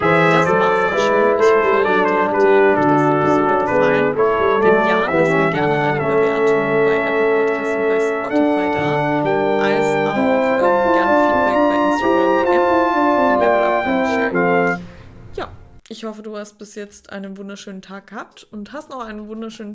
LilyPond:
<<
  \new Staff \with { instrumentName = "trumpet" } { \time 4/4 \tempo 4 = 130 e''4 d''2 c''4 | d''8 c''8 b'4 a'2 | b'4 cis''4 d''4 e''4 | fis''4 e''2.~ |
e''2 fis''2 | g''2. a''4~ | a''4 ais''2 a''4~ | a''4 g''2 f''4 | }
  \new Staff \with { instrumentName = "horn" } { \time 4/4 c''2 b'4 a'4~ | a'4 g'4 fis'2 | gis'4 a'2 g'4 | a'1~ |
a'1 | ais'2 c''2 | d''2 c''2 | d''2 c''8 ais'8 a'4 | }
  \new Staff \with { instrumentName = "trombone" } { \time 4/4 gis'4 a'4 e'2 | d'1~ | d'4 e'4 a4 b8 cis'8 | d'4 cis'2.~ |
cis'2 d'2~ | d'2 e'4 f'4~ | f'2 g'4 f'4~ | f'2 e'4 c'4 | }
  \new Staff \with { instrumentName = "tuba" } { \time 4/4 e4 fis4 gis4 a8 g8 | fis4 g4 d4 d'8 cis'8 | b4 a8 g8 fis4 e4 | d4 a2.~ |
a2 d'4 d4 | g2 c'4 f'8 e'8 | d'8 c'8 d'4 e'4 f'8 e'8 | d'8 c'8 ais4 c'4 f4 | }
>>